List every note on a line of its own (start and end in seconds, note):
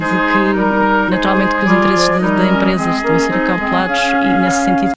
0.00 0.54 G#3
0.00 1.65 D#4
0.00 0.54 G#4
0.00 0.53 C5
0.53 1.10 G3
0.53 1.08 A#4
0.53 1.11 A#4
1.10 1.65 G#3
1.10 2.21 G#4
1.10 1.65 C5
1.65 1.92 G3
1.65 2.19 F4
1.65 2.18 D5
1.95 2.21 F3
2.18 2.74 G3
2.18 2.46 D#4
2.18 2.76 A#4
2.18 3.83 D#5
2.47 2.75 C#4
2.74 3.02 G#3
2.74 3.02 C4
2.74 4.94 G#4
3.02 3.29 A#3
3.02 3.28 C#4
3.28 3.56 C4
3.28 3.56 D#4
3.56 3.83 G#3
3.56 3.86 C4
3.85 4.40 C#4
3.85 4.94 C#4
3.85 4.94 F5
4.42 4.94 C#3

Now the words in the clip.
de que naturalmente que os interesses da empresa estão a ser acautelados e nesse sentido